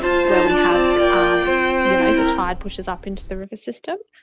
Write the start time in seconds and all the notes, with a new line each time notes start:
0.00 F4 C5 A5
0.27 D#4
0.49 D4 D5
0.71 C4
0.97 A#3 G5
1.45 C4 C5
1.96 E4
2.16 A#4